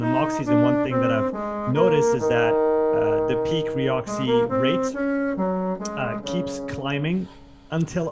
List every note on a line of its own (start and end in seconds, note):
0.00 0.43 D#4
0.45 0.89 D4
0.89 1.32 C4
1.32 1.73 G#3
1.73 2.17 A#3
2.18 4.03 D#3
4.06 4.26 G#3
4.26 4.48 A#3
4.48 4.92 C4
4.93 5.36 C#4
5.36 5.78 F#3
5.78 6.21 G#3
6.21 7.08 C#3